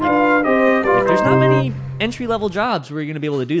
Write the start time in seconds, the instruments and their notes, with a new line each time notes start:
0.00 tuba D4, trombone F4, horn B4, trumpet F5
0.43 tuba C4, trombone G4, horn C5, trumpet D#5
0.82 tuba G3, trombone F4, horn B4, trumpet D5
1.05 trombone D#4, trumpet C5
1.24 tuba C3, horn G4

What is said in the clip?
like like there's not many entry level jobs where you're going to be able to do